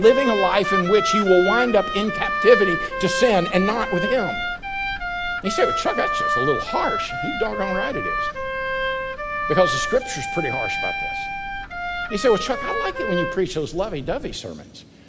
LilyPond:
\new Staff \with { instrumentName = "oboe" } { \time 4/4 \tempo 4 = 144 c''4. d''8 e''4 f''4 | dis''4 d''2 c''4 | dis''8 d''8 c''4 f''4 g''4 | f''4 e''4 d''2 |
e''4 f''4 c''4 d''4 | c''2 d''2 | g''1 | f''4 dis''4 cis''4 c''4 | }